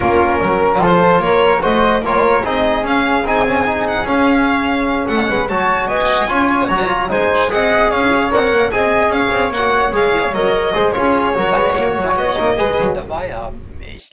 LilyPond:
<<
  \new Staff \with { instrumentName = "violin" } { \time 4/4 \tempo 4 = 148 ais'2 c''4 cis''4 | dis''4 cis''4 dis''4 f''4 | gis''4. fis''8 f''2~ | f''8 fis''4 a''4 gis''4.~ |
gis''8 ais''4 gis''4 fis''4 f''8~ | f''8 fis''4 gis''4 f''4 fis''8~ | fis''8 f''4 dis''4. cis''4~ | cis''2 dis''2 | }
  \new Staff \with { instrumentName = "flute" } { \time 4/4 f'4 ais'4 a'4 ais'4 | c''4 ais'4 gis'2~ | gis'1~ | gis'8 a'8 b'8 cis''4 dis''4 cis''8~ |
cis''4. c''4 dis''4 cis''8~ | cis''4. dis''4 cis''4.~ | cis''2~ cis''8 c''8 gis'4 | ais'8 b'8 cis''2 b'4 | }
  \new Staff \with { instrumentName = "trombone" } { \time 4/4 cis'2 f'2 | fis'4 f'4 dis'4 cis'4 | dis'8 cis'8 dis'4 cis'2~ | cis'4. fis'2 f'8~ |
f'8 fis'8 f'8 dis'4 gis'4.~ | gis'8 ais'4 gis'2 fis'8~ | fis'8 gis'4 ais'4 gis'8 f'4 | fis'2~ fis'8 dis'8 gis'4 | }
  \new Staff \with { instrumentName = "double bass" } { \time 4/4 ais4 fis4 f4 ais4 | a4 ais4 c'4 cis'4 | c'2 cis'2~ | cis'8 a8 gis8 fis4 b4 cis'8~ |
cis'8 fis4 gis4 c'4 cis'8~ | cis'8 c'8 ais8 c'4 cis'8 c'8 ais8~ | ais8 gis4 fis4 gis8 cis'4 | fis8 gis8 ais8 fis8 b8 ais8 gis8 fis8 | }
>>